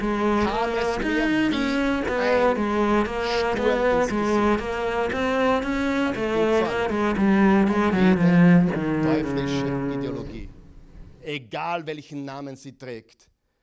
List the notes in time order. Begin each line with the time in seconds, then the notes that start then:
0.00 G#3
0.49 A#3
1.02 D#4
1.51 C#4
2.08 B3
2.56 G#3
3.05 A#3
3.57 B3
4.10 G#3
4.58 A#3
5.12 C4
5.62 C#4
6.15 A3
6.65 A#3
6.89 G#3
7.17 G3
7.67 G#3
7.92 F#3
8.16 F3
8.74 D#3
9.22 C#3